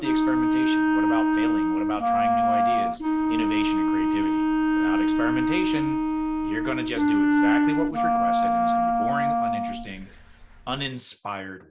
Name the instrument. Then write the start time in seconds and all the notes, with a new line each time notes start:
clarinet
0.00 D#4
1.97 A#3
3.00 D#4
6.93 D4
7.91 A#3